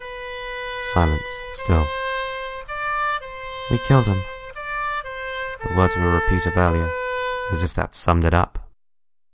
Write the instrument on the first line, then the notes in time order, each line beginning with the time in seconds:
oboe
0.00 B4
1.57 C5
2.68 D5
3.20 C5
4.55 D5
5.04 C5
5.59 A4
6.65 B4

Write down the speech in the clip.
Silence still. We killed him. The words were a repeat of earlier, as if that summed it up.